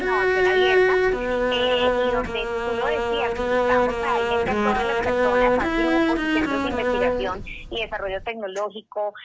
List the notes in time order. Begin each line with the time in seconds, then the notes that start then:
0.00 F#4
1.12 B3
2.25 A#3
3.36 B3
3.89 A#3
4.49 G#3
4.75 A#3
5.04 B3
5.62 E4
6.16 D#4
6.45 C#4
6.71 B3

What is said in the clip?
innovación abierta eh, y donde tú lo decías, invitamos realmente a todas las personas, a grupos y centros de investigación y desarrollo tecnológico,